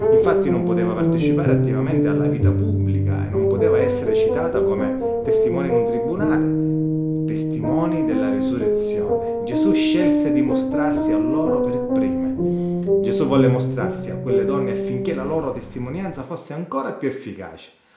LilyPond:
\new Staff \with { instrumentName = "tuba" } { \time 4/4 \tempo 4 = 126 a8 g8 f4 e8 d8 c4 | d4 g,2 g8 a8 | b8 a8 b8 g8 c'8 ais8 a8 f8 | ais4 dis2. |
dis'4 c'4 gis4 ais4 | dis'4 d'4 c'8 d'8 dis'4 | b4 c'4 f4 g4 | c4 fis4 g2 | }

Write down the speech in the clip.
Infatti non poteva partecipare attivamente alla vita pubblica e non poteva essere citata come testimone in un tribunale testimoni della risurrezione. Gesù scelse di mostrarsi a loro per prime. Gesù volle mostrarsi a quelle donne affinché la loro testimonianza fosse ancora più efficace.